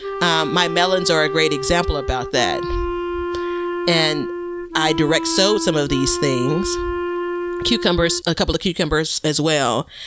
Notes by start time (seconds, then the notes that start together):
0.00 G4
2.33 F4
4.69 E4
5.86 F4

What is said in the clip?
Um, my melons are a great example about that. And I direct sowed some of these things, cucumbers, a couple of cucumbers as well,